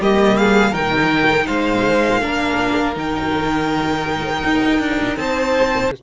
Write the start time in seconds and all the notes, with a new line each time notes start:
0.00 G3 A#3 G4 D#5
0.36 G#4 F5
0.71 D#3 D#4 A#4 G5
1.46 G#3 C5 F5
2.21 A#3 D4 A#4
2.94 D#3 D#4 G5
4.43 D#4
4.79 D4
5.16 C4 C5 A5